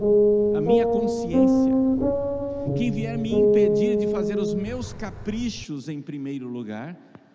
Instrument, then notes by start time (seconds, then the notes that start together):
tuba
0.00 G#3
0.66 A#3
1.32 C4
2.00 C#4
2.66 C#3
3.30 G#3